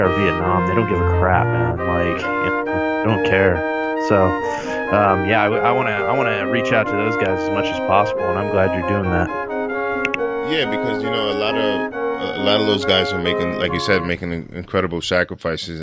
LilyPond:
<<
  \new Staff \with { instrumentName = "trumpet" } { \time 4/4 \tempo 4 = 136 dis''4 c''2 ais'4 | dis''4 f''4 g''4 gis''4 | g''4 ais''4. gis''4 g''8~ | g''8 f''2 dis''4 f''8~ |
f''8 g''2 gis''4.~ | gis''8 g''8 gis''8 fis''8 f''4 fis''4~ | fis''4 f''8 fis''8 gis''4 fis''4~ | fis''4 f''4 dis''4 cis''4 | }
  \new Staff \with { instrumentName = "horn" } { \time 4/4 ais'2 a'4 f'4 | c''4 ais'2.~ | ais'1~ | ais'8 c''4 d''4 c''4 ais'8~ |
ais'4. c''4. gis'8 dis''8 | c''8 ais'8 gis'2 ais'4 | gis'2. ais'4 | gis'1 | }
  \new Staff \with { instrumentName = "trombone" } { \time 4/4 g'4 f'4. dis'8 d'4 | g'4 f'4 dis'4 ais4 | dis'4. f'8 d'8 dis'8 f'8 g'8 | e'8 gis'4 g'2 f'8~ |
f'8 dis'2 f'8 dis'4 | f'8 fis'8 f'8 dis'8 cis'2 | dis'4 cis'4 dis'4 cis'4 | dis'4 cis'4 c'4 f'4 | }
  \new Staff \with { instrumentName = "tuba" } { \time 4/4 dis4 f4 f,4 ais,4 | c'4 d'4 dis'4 d'4 | dis'4. d'8 ais8 c'8 d'8 dis'8~ | dis'8 gis4 ais4 c'4 d'8~ |
d'8 dis'8 d'8 c'8 ais8 gis8 ais8 c'8 | cis'8 dis'8 cis'8 c'8 cis'8 c'8 ais4 | c'4 cis'4 c'4 ais4 | c'4 cis'4 gis4 cis4 | }
>>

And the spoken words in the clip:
our Vietnam. They don't give a crap, man. Like, yeah. you know, don't care. So, um, yeah, I want to I want to reach out to those guys as much as possible, and I'm glad you're doing that. Yeah, because you know a lot of a lot of those guys are making, like you said, making incredible sacrifices